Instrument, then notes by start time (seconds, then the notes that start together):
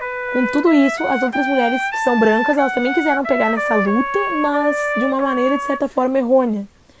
trumpet
0.00 B4
0.66 E5
0.97 F#5
1.32 G5
1.91 A5
2.57 F#5
3.24 E5
3.56 D5
3.86 C#5
4.52 D5
5.19 C#5